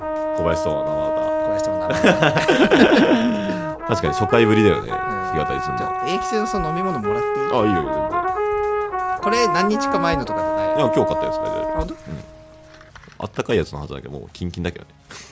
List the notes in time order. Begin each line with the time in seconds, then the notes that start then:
0.00 D#4
3.79 E4
4.05 F#4
4.29 G#4
4.90 F#4
7.03 G#4
7.57 F#4
7.85 D#4
8.11 F4
8.23 F#4
8.35 G#4
8.91 F#4
9.21 F4
9.71 C#4
10.26 D#4